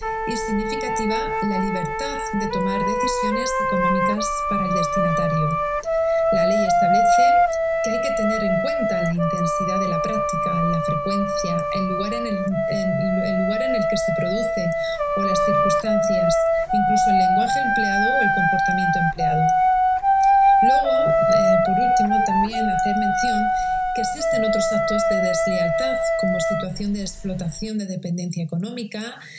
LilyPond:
\new Staff \with { instrumentName = "flute" } { \time 4/4 \tempo 4 = 72 a'2. b'4 | c''4 d''2 e''4 | f''4 e''2 d''4~ | d''2. e''4~ |
e''2 d''4 e''4 | fis''4 g''2 fis''4 | g''4 e''4 fis''8 g''16 a''16 fis''4~ | fis''4 e''2. | }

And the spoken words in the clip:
y significativa la libertad de tomar decisiones económicas para el destinatario. La ley establece que hay que tener en cuenta la intensidad de la práctica, la frecuencia, el lugar en el, lugar en el que se produce o las circunstancias, incluso el lenguaje empleado o el comportamiento empleado. Luego, eh, por último, también hacer mención que existen otros actos de deslealtad, como situación de explotación de dependencia económica,